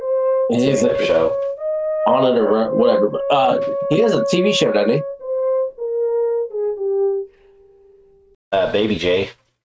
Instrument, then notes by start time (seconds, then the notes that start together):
horn
0.00 C5
0.53 C#5
1.57 D#5
2.37 C#5
2.63 C5
3.10 C#5
5.20 C5
5.77 A#4
6.50 G#4
6.76 G4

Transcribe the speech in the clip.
He's stand-up show. on it or whatever. But uh, he has a TV show, doesn't he? Uh, Baby J,